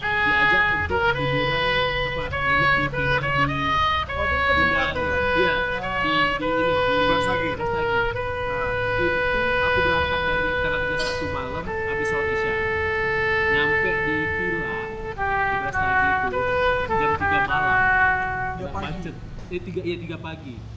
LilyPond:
\new Staff \with { instrumentName = "oboe" } { \time 4/4 \tempo 4 = 103 gis'4. ais'8 b'2 | cis''4 b'8 cis''8 dis''4 cis''4~ | cis''8 b'4. cis''4 b'4~ | b'4 ais'4 b'2~ |
b'1 | a'1~ | a'2 g'4 fis'4 | b'4 a'8 g'8 fis'2 | }